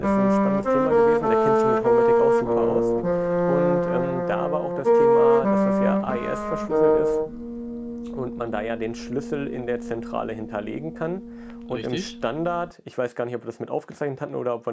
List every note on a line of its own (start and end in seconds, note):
0.02 0.62 G3
0.64 0.89 C4
0.89 1.19 A#3
1.21 1.82 A3
1.83 2.43 A#3
2.44 3.02 A#2
3.02 4.83 F3
4.83 5.42 A#3
5.42 6.02 G3
6.07 6.68 G#3
6.68 7.26 D#3
7.26 12.71 A#3